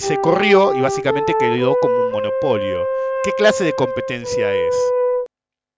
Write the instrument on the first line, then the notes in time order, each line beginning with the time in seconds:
horn
0.00 G4
1.05 A4
1.58 B4
2.10 C5
4.22 B4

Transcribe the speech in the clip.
se corrió y básicamente quedó como un monopolio. ¿Qué clase de competencia es?